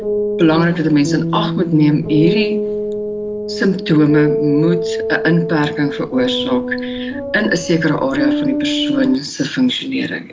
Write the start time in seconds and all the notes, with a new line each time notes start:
0.00 G#3
0.52 F#3
1.02 E3
2.04 G#3
4.07 A3
6.10 B3
7.11 C#4
8.16 D4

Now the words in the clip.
belangrik dat 'n mens in ag moet neem hierdie simptome moet 'n inperking veroorsaak in 'n sekere area van die persoon se funksionering.